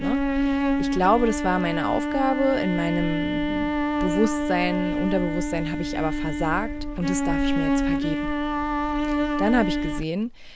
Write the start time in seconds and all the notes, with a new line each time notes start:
0.00 C#4
1.02 D4
7.01 C#4
8.01 D4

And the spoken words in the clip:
ne? Ich glaube, das war meine Aufgabe. In meinem Bewusstsein, Unterbewusstsein habe ich aber versagt und das darf ich mir jetzt vergeben. Dann habe ich gesehen,